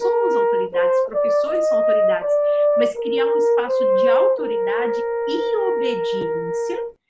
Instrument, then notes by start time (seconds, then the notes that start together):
horn
0.00 A#4
0.73 C5
1.13 D5
1.46 D#5
2.21 D5
2.95 A#4
3.66 C5
4.37 A#4